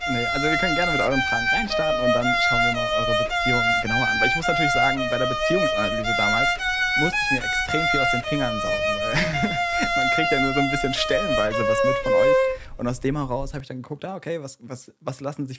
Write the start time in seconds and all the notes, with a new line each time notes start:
0.00 F5
1.11 G5
1.70 D#5
2.22 F5
2.74 D#5
3.29 F5
3.86 G5
4.42 F5
4.96 D#5
6.03 F5
6.58 F#5
7.12 G#5
7.41 F#5
7.67 F5
8.23 D#5
9.32 F5
10.95 D#5
11.51 C#5
12.03 C5